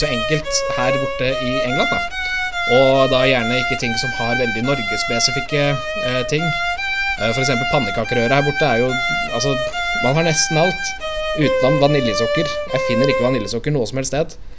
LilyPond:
\new Staff \with { instrumentName = "violin" } { \time 4/4 \tempo 4 = 142 dis''4 cis''2 dis''4 | f''4 fis''4 f''4 dis''4 | f''4 g''2 f''4~ | f''4 dis''2 f''4 |
g''4 f''2 g''4~ | g''4 f''4 dis''4 f''4 | g''2 dis''4 c''4 | d''2 c''2 | }